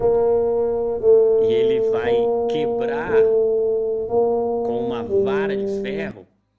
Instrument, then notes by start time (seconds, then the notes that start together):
tuba
0.00 A#3
1.00 A3
2.03 A#3
3.07 A3
4.09 A#3
5.08 G3